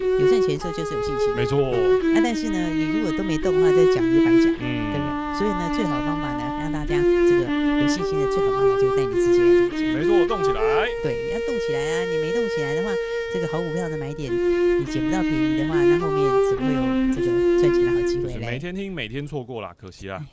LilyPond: \new Staff \with { instrumentName = "viola" } { \time 4/4 \tempo 4 = 105 fis'4 gis'2 fis'8 e'8 | dis'2 fis'4 e'4 | d'1 | f'4 d'4 g'2 |
f'4 dis'8 f'8 g'8 a'8 ais'4~ | ais'1~ | ais'4 f'4 dis'4. f'8 | g'4 c'4 f'2 | }